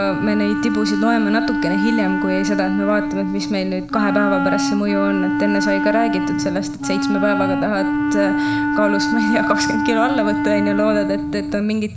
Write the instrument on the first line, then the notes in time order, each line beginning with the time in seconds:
clarinet
0.00 D4
3.88 C#4
4.83 D4
6.77 C#4
7.72 D4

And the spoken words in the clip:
me neid tibusid loeme natukene hiljem, kui seda, et me vaatame, et mis meil nüüd kahe päeva pärast see mõju on, et enne sai ka räägitud sellest, et seitsme päevaga tahad kaalust, ma ei tea, kakskümmend kilo alla võtta on ju, loodad, et, et on mingid